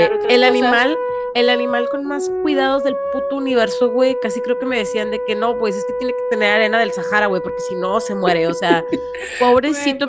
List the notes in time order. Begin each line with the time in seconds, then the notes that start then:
0.02 G#4
0.67 B4
1.35 C#5
2.04 F#4
2.69 C#5
3.37 B4